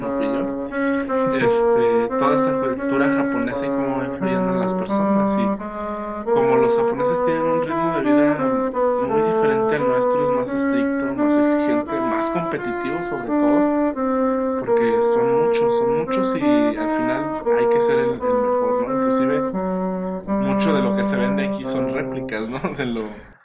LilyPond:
\new Staff \with { instrumentName = "bassoon" } { \time 4/4 \tempo 4 = 86 cis4 cis'8 c'8 ais4 c'4 | cis'4 cis4 fis4 g4 | gis4 ais4 b4 e'8 d'8 | c'8 b8 a4 b4 cis'4 |
d'4 e'4 f'4 d'4 | c'4 ais2 c'8 d'8 | dis'4 ais4 b4 c'4 | fis4 g2 c4 | }